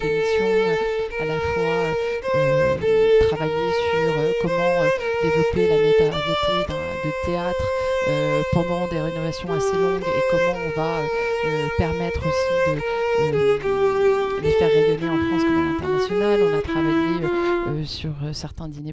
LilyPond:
\new Staff \with { instrumentName = "violin" } { \time 4/4 \tempo 4 = 108 a'2 ais'2 | c''4 a'4 ais'2 | c''4 ais'4 a'4 d''4 | c''1~ |
c''4 g'4 c''4 ais'4~ | ais'2 c''4 ais'4 | gis'8 g'4. a'4 e'4~ | e'8 fis'8 gis'4 e'4 f'4 | }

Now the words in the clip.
de missions, à la fois travailler sur comment développer la notoriété de théâtre pendant des rénovations assez longues et comment on va permettre aussi de les faire rayonner en France comme à l'international. On a travaillé euh, euh, sur euh, certains dîners